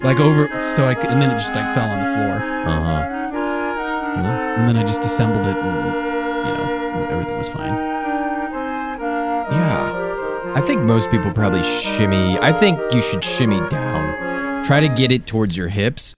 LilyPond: <<
  \new Staff \with { instrumentName = "flute" } { \time 4/4 \tempo 4 = 127 cis''4 dis''4 f''4 fis''4 | f''4 gis''4 f''8 fis''8 gis''4 | fis''2 f''2~ | f''1 |
g''2 gis''4 f''4 | dis''4 d''8 c''2~ c''8 | ais'4 dis''4 f''4 dis''4 | cis''4 c''4 cis''4 dis''4 | }
  \new Staff \with { instrumentName = "oboe" } { \time 4/4 gis'1~ | gis'2. ais'4~ | ais'4 a'4 ais'2~ | ais'1~ |
ais'2 c''4 ais'4~ | ais'2. a'4 | f'4 ais'2. | gis'8 ais'8 gis'2. | }
  \new Staff \with { instrumentName = "clarinet" } { \time 4/4 f'4 dis'4 cis'4 c'4 | cis'4 dis'4 cis'8 dis'8 f'4 | dis'8 d'8 dis'4 d'2~ | d'1 |
dis'2. d'4 | dis'8 f'8 g'4 f'4. dis'8 | d'4 dis'4 gis'4 g'4 | gis'16 f'8. dis'4 cis'2 | }
  \new Staff \with { instrumentName = "bassoon" } { \time 4/4 cis'4 c'4 ais4 gis4 | cis'4 c'4 cis'4 d'4 | dis'4 c'4 ais2~ | ais1 |
dis'4 d'4 c'4 ais4 | g4 f8 dis8 f2 | ais,4 g4 d4 dis4 | f8 g8 gis8 fis8 f8 cis8 gis,4 | }
>>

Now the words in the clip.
like over so I and then it just like fell on the floor, uh huh. and then I just assembled it, and you know everything was fine. Yeah. I think most people probably shimmy. I think you should shimmy down. Try to get it towards your hips